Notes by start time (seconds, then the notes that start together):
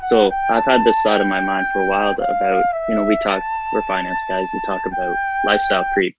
0.00 F#5
0.30 G5
0.54 A5
1.08 G5
2.19 F5
2.72 E5
3.28 A5
4.91 G5